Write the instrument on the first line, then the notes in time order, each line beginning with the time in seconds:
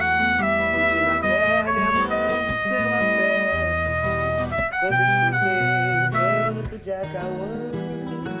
trumpet
0.00 F#5
0.42 E5
1.22 D#5
1.65 C#5
2.09 D#5
4.50 E5
4.71 F#5
4.90 G5
5.31 F#5
6.13 E5